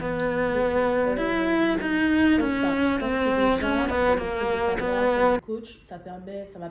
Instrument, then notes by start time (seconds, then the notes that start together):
cello
0.00 B3
1.17 E4
1.81 D#4
2.40 C#4
3.00 C4
3.61 C#4
3.89 B3
4.17 A#3
4.79 B3